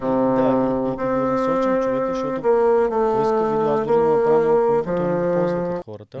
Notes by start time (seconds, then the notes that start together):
0.00 C3
0.96 C4
2.42 A#3
2.89 A3
3.86 A#3
4.85 F3